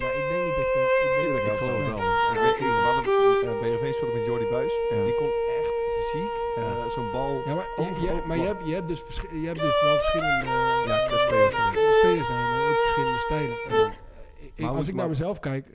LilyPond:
\new Staff \with { instrumentName = "violin" } { \time 4/4 \tempo 4 = 138 c''1~ | c''8 ais'4 a'8 ais'4 g'4 | ais'1~ | ais'1~ |
ais'1~ | ais'2 d''4 dis''8 f''8 | ais'4 dis''8 d''8 c''8 ais'8 a'4 | ais'2.~ ais'8 a'8 | }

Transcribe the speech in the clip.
Maar ik denk niet dat je daar... Ik denk, Natuurlijk Ik helpt geloof het wel, man. Ja, ik weet, ik, we hadden, eh, bij Heerenveen speelde ik met Jordi Buis. Ja. Die kon echt ziek Ja. eh, zo'n bal... Ja, maar, je, Over- je- over- maar je, hebt, je, hebt dus je hebt dus wel verschillende Ja, eh, spelers daarin. spelers daarin en ook verschillende stijlen. En, Ja. Ik- Maar hoe- als ik naar mezelf kijk...